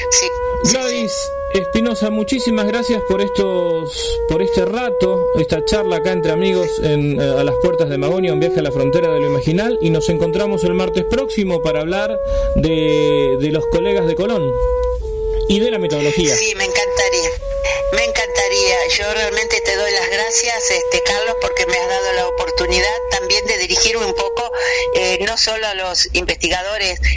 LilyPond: \new Staff \with { instrumentName = "horn" } { \time 4/4 \tempo 4 = 76 b'4 cis''2 b'4~ | b'4 ais'4 b'4 a'4~ | a'4 b'4 fis'4 b'4 | a'2~ a'8 b'8 cis''4 |
b'4 ais'4 b'4 a'4~ | a'4 b'4 cis''4 b'4 | ais'2 b'2~ | b'2 ais'4 b'4 | }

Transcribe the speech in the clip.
Sí. Gladys Espinosa, muchísimas gracias por estos, por este rato, esta charla acá entre amigos en, eh, a las puertas de Magonia, un viaje a la frontera de lo imaginal, y nos encontramos el martes próximo para hablar de, de los colegas de Colón y de la metodología. Sí, me encantaría. Me encantaría. Yo realmente te doy las gracias, este Carlos, porque me has dado la oportunidad también de dirigirme un poco, eh, no solo a los investigadores